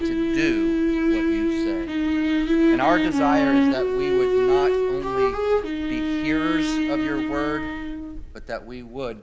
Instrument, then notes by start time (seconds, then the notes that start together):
viola
0.00 E4
1.87 D#4
2.47 E4
2.81 D#4
3.11 C#4
3.74 F#4
5.02 G4
5.33 G#4
5.64 D#4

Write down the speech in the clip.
to do what you say. And our desire is that we would not only be hearers of your word, but that we would,